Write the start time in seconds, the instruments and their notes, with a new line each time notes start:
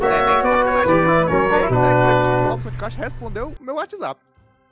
0.00 tuba A#3, trombone F#4, flute C#5, oboe E5
0.42 tuba B3, flute B4, oboe D5
0.66 oboe C#5
0.85 tuba E3, trombone G4, oboe D5
1.07 trombone E4
1.25 tuba F#3, trombone C#4, flute A#4, oboe C#5
1.49 trombone D4
1.61 trombone E4
1.69 tuba B2, trombone D4, flute F#4, oboe B4